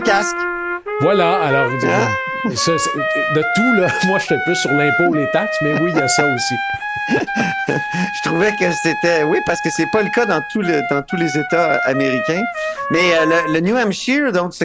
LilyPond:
\new Staff \with { instrumentName = "trumpet" } { \time 4/4 \tempo 4 = 141 f'2 gis'4. ais'8 | c''2 cis''4 dis''4 | f''4 gis''4 fis''4 f''4 | dis''2 f''4 g''4 |
gis''4 g''4 gis''2~ | gis''1~ | gis''4 f''4 fis''4 f''4 | dis''4 f''8 dis''8 cis''4 c''4 | }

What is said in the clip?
casque. Voilà, alors hein? de tout là, moi j'étais plus sur l'impôt, les taxes, mais oui, il y a ça aussi. je trouvais que c'était oui parce que c'est pas le cas dans tous dans tous les États américains. Mais euh, le, New Hampshire donc se